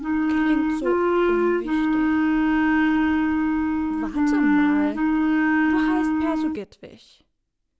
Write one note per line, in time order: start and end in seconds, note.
0.00 0.81 D#4
0.81 1.63 F4
1.63 4.10 D#4
4.13 4.93 D4
4.93 6.56 D#4